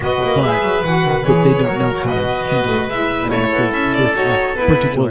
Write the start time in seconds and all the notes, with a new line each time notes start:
0.00 B3 F#4 B4 D#5
0.23 A#3
0.41 G#3 G#4 E5
0.62 F#3
0.83 E3 F#4 F#5
1.04 D#3
1.24 E3 G#4 C#5
1.66 F#3 F#4 A#4
2.06 B2 B4 D#5
2.47 B3
2.69 A3
2.87 G#3 E4 E5
3.29 A3 A4 C#5
3.52 B3
3.71 C#4 E5
3.94 D5
4.13 D#4 F#4 C#5
4.54 B3 E4 B4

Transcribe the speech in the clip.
but but they don't know how to handle an athlete. This ath- particular.